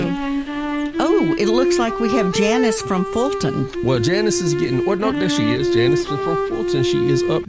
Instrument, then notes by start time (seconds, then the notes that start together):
viola
0.00 C#4
0.46 D4
0.93 E4
1.39 F4
1.86 G4
2.32 A4
2.78 G4
3.73 F4
5.01 C4
5.11 D4
5.57 F4
6.07 G4
6.50 F4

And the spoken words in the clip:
too. Oh, it looks like we have Janice from Fulton. Well, Janice is getting. or no, there she is. Janice is from Fulton. She is up